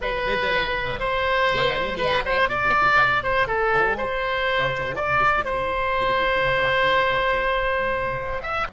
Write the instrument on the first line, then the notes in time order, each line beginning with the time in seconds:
oboe
0.01 B4
0.99 C5
1.97 B4
2.25 C5
2.48 D5
3.23 C5
3.47 A4
3.97 C5
4.95 D5
5.45 C5
8.42 E5